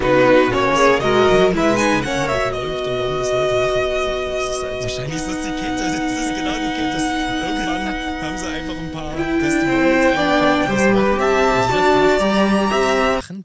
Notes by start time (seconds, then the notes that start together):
0.00 B3 D#4 F#4 B4
0.51 A#3 C#4 C#5
0.75 G#4
0.99 G#3 F#4 A#4 D#5
1.31 F#3
1.52 G#3 E4 B4 E5
1.76 D#4 G#5
2.02 A#3 C#4 C#5 F#5
2.27 F#4 E5
2.52 B3 B4 D#5
5.07 D#4 F#5
9.13 E4 G5
9.41 D4
9.65 C4 C5
10.15 B3 D4 D5
10.67 G3 G4 C5
10.94 B4
11.16 C4 E5 A5
11.69 D4 F#4 D5
12.19 G3 G4 A#5
12.70 C4 E5